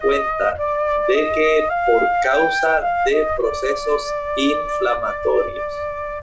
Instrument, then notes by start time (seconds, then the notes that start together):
flute
0.00 D#5
0.57 D5
1.13 D#5
1.69 F5
2.24 G5
2.81 F5
3.10 D#5
3.42 D5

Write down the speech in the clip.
cuenta de que por causa de procesos inflamatorios,